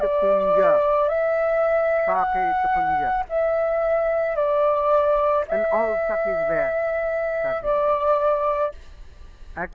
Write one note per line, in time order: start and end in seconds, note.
0.00 1.08 D5
1.08 2.14 E5
2.14 3.23 F#5
3.29 4.35 E5
4.35 5.44 D5
5.47 7.62 E5
7.62 8.71 D5